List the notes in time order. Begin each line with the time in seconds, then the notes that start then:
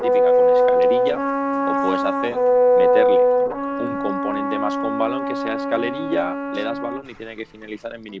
0.00 B3
1.13 C#4
2.32 B3
3.51 C#4